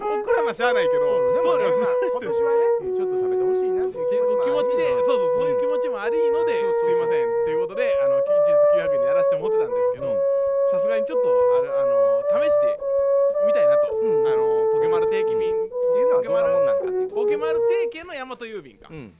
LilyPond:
\new Staff \with { instrumentName = "horn" } { \time 4/4 \tempo 4 = 107 gis'8 ais'8 b'2. | ais'4 fis'2 b'4~ | b'2~ b'8. ais'4~ ais'16~ | ais'4.~ ais'16 cis''4 d''4 cis''16~ |
cis''8. a'8 b'8 cis''2 b'16~ | b'8. cis''4 d''4 cis''4 d''16~ | d''8. a'2.~ a'16 | b'4 cis''4 fis'8 gis'8 ais'4 | }